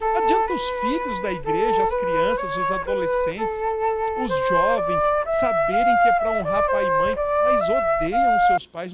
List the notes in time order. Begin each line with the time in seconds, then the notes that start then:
0.00 A4
0.47 B4
1.44 A4
1.89 B4
2.37 C#5
2.85 B4
3.37 A4
4.28 C5
4.76 D5
5.25 E5
5.71 F5
6.19 E5
6.44 D5
6.67 C5
7.16 D5
7.60 E5
8.11 F5